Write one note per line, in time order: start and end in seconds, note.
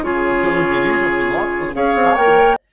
0.00 1.70 C#3
0.00 1.73 F4
0.00 1.75 G#4
0.00 1.73 C#5
1.73 1.94 C#4
1.73 2.15 G#4
1.73 2.56 C#5
1.73 2.15 F5
1.94 2.16 C4
2.15 2.56 A#3
2.15 2.56 A#4
2.15 2.56 G5